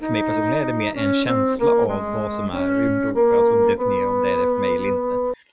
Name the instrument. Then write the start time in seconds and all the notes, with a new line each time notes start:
bassoon
0.00 D#4
0.95 C#4
1.25 C4
1.58 A#3
1.87 G#3
2.51 C#4
3.14 A#3
3.76 B3